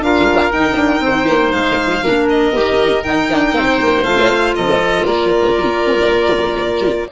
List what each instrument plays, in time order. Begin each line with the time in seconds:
0.00 bassoon D4, clarinet F4, oboe A#4, violin F5
0.51 bassoon D#4, clarinet D#4, violin G5
0.75 bassoon D4
1.00 bassoon C4, oboe C5
1.29 bassoon A#3
1.51 bassoon G#3, violin F5
2.02 bassoon A#3, clarinet D4, oboe A#4
2.29 violin D#5
2.52 bassoon D#3, clarinet G4
3.03 clarinet D#4, bassoon D#4, violin G5
3.32 bassoon D4
3.54 bassoon C4, oboe C5
3.81 bassoon A#3
4.03 bassoon A3, clarinet F4, violin F5
4.55 bassoon F3, oboe A4, violin D#5
5.05 bassoon A#3, oboe A#4, violin D5